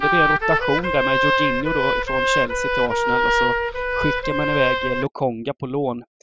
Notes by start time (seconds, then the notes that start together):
0.00 G4
0.40 A4
0.60 B4
0.83 C5
1.64 B4
2.06 C5
2.48 B4
2.89 A#4
3.74 B4
4.22 C5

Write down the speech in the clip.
Det blir en rotation där med Jorginho då från Chelsea till Arsenal och så skickar man iväg eh, Lokonga på lån.